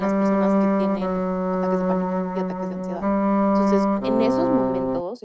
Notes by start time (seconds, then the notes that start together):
0.00 G3
0.99 F#3
3.00 G3
4.00 C3